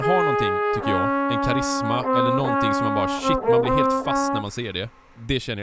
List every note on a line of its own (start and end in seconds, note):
0.00 0.81 G#4
0.81 2.02 C#4
2.03 2.43 C4
2.45 3.21 C#4
3.21 3.41 C4
3.43 3.63 A#3
3.64 4.04 C4
4.04 4.44 C#4